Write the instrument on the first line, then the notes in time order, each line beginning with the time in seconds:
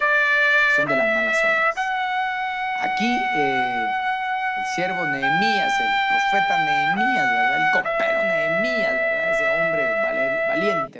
trumpet
0.00 D5
0.87 E5
1.75 F#5
5.21 G5
6.96 F#5
7.84 E5